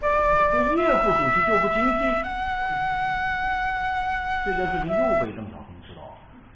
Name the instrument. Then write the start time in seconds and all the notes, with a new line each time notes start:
flute
0.01 D5
0.76 E5
2.23 F#5
4.86 E5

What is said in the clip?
说叶副主席就不精辟？这件事情又被邓小平知道了，